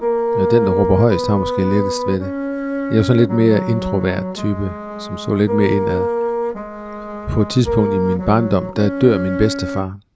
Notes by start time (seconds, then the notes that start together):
0.00 A#3
1.08 B3
2.18 C#4
3.28 F#3
4.35 G#3
5.46 A#3
6.54 G#3
7.64 A#3
8.17 F#3
8.74 C#4